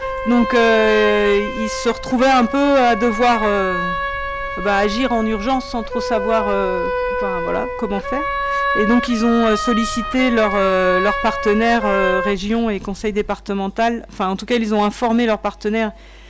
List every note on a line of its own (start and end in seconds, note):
0.00 2.14 C5
2.17 5.90 C#5
5.90 8.02 B4
8.02 9.08 C#5
9.08 10.15 D#5
10.17 11.78 C#5
11.79 12.33 C5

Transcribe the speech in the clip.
Donc, ils se retrouvaient un peu à devoir bah, agir en urgence sans trop savoir euh, enfin, voilà, comment faire. Et donc ils ont euh, sollicité leurs euh, partenaires région et conseil départemental, enfin en tout cas ils ont informé leurs partenaires